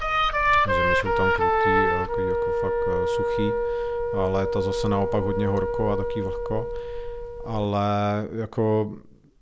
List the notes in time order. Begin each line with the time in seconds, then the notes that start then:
0.00 D#5
0.32 D5
0.67 C5
1.04 A#4
1.38 A4
2.08 A#4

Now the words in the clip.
Zimy jsou tam krutý, jako, jako fakt uh, suchý. A léta zase naopak hodně horko a taky vlhko. Ale jako